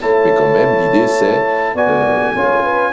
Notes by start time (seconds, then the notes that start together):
0.00 A3 E4 C#5 A5
1.74 B3 F#4 D5 G#5
2.35 C#4 F4 C#5
2.62 B4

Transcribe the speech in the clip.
Mais quand même, l'idée c'est, euh,